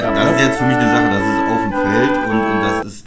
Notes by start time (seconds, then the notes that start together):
0.00 C#4 E4 A4 E5
0.55 D4 F#5
1.13 C#4 E4 A5
1.69 B3 D4 B4 G5
2.27 A3 E4 C#5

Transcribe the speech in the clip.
gehabt. Das ne? ist jetzt für mich eine Sache, das ist auf dem Feld und, und das ist,